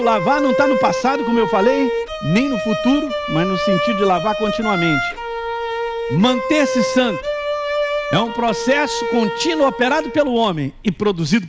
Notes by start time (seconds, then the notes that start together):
0.00 C5
1.03 A#4
2.07 D#5
3.09 D5
4.13 D#5
4.61 F5
5.16 A#4
6.20 C5
7.23 D5
8.25 A#4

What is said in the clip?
lavar não está no passado, como eu falei, nem no futuro, mas no sentido de lavar continuamente. Manter-se santo é um processo contínuo operado pelo homem e produzido